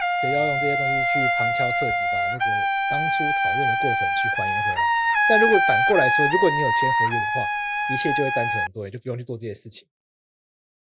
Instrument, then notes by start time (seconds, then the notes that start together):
trumpet
0.00 F5
2.39 G5
4.35 G#5
4.76 A#5
5.14 G#5
5.53 G5
5.94 G#5
6.31 A#5
7.10 G#5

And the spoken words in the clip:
对，要用这些东西去旁敲侧击，把那个当初讨论的过程去还原回来。但如果反过来说，如果你有签合约的话，一切就会单纯很多，也就不用去做这些事情。